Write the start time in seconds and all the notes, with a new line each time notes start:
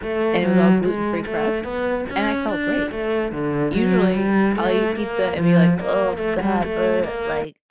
0.02 A3
0.42 F#3
0.83 G#3
1.26 A3
1.63 B3
2.10 C#4
2.49 D4
2.91 A3
3.31 D3
3.74 F#3
4.14 G3
4.55 A3
4.96 A#3
5.38 F3
5.80 A#3
6.17 A3
6.41 G3
6.64 A3
7.04 A#3